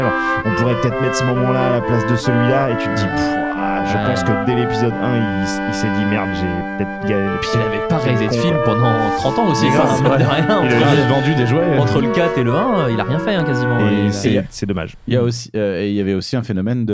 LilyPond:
<<
  \new Staff \with { instrumentName = "flute" } { \time 4/4 \tempo 4 = 135 c''4. d''8 e''4 d''4 | c''4 d''4 e''4 fis''4 | g''4 e''4 fis''4 g''4~ | g''1~ |
g''8. e''2 d''4 g''16~ | g''8. a''2 fis''4~ fis''16~ | fis''2. e''4 | d''8 cis''4. b'2 | }
  \new Staff \with { instrumentName = "oboe" } { \time 4/4 g'4 a'8 b'8 c''4 b'4 | a'4 g'4 a'2 | b'4 g'4 a'4 b'4~ | b'2.~ b'8. d''16~ |
d''4.~ d''16 cis''4 d''4~ d''16~ | d''8. cis''2 a'4~ a'16~ | a'2~ a'8 b'8 cis''4 | b'8 cis''8 ais'4 fis'2 | }
  \new Staff \with { instrumentName = "clarinet" } { \time 4/4 e'4 f'4 g'4. f'8 | e'4 d'4 e'4 d'4~ | d'4 c'2 d'4~ | d'2.~ d'8. g'16~ |
g'16 a'2 g'8 f'8 e'8 d'16~ | d'8. e'2~ e'16 d'4~ | d'4. e'8 fis'8 g'8 fis'4~ | fis'8 g'8 fis'8 e'8 d'2 | }
  \new Staff \with { instrumentName = "bassoon" } { \time 4/4 c'4 f4 c4 g4 | a4 b4 cis'4 d'4 | g4 c'8 b8 a4 g4~ | g1~ |
g8. a2 ais4~ ais16~ | ais8. a2~ a16 d'8 d8~ | d2 d'4 ais4 | b4 fis4 b,2 | }
>>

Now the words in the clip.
alors on pourrait peut-être mettre ce moment là à la place de celui-là et tu te dis ah, je Ouais. pense que dès l'épisode 1 il, il s'est dit merde j'ai peut-être galéré puis il avait pas réalisé de film quoi. pendant 30 ans aussi enfin, de rien, Il entre, avait vendu des jouets. entre le 4 et le 1 euh, il a rien fait hein, quasiment et c'est c'est dommage Il y a aussi, euh, et il y avait aussi un phénomène de,